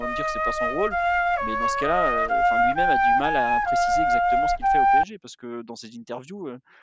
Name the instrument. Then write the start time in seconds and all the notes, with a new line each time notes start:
flute
0.00 D#5
0.91 F5
1.36 C#5
1.82 D#5
2.28 F5
2.75 G5
3.22 G#5
3.65 F5
4.61 G5